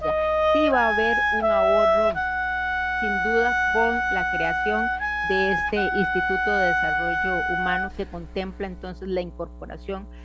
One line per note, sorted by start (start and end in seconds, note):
0.00 0.71 D#5
0.71 1.41 G#5
1.41 2.12 E5
2.14 4.99 F#5
4.99 5.70 G#5
5.75 7.89 F#5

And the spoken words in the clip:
O sea, sí va a haber un ahorro sin duda con la creación de este Instituto de Desarrollo Humano que contempla entonces la incorporación